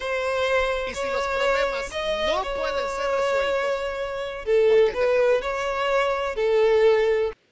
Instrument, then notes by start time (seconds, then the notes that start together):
violin
0.00 C5
0.94 C#5
1.91 D#5
2.42 C#5
4.45 A4
4.94 B4
5.41 C#5
6.35 A4